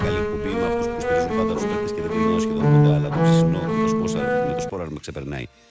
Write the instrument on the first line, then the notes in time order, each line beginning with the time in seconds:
double bass
0.00 G#3
0.51 A#3
1.02 B3
1.29 A3
1.59 G#3
2.09 A3
2.61 D3
3.15 E3
3.67 A3
4.18 B3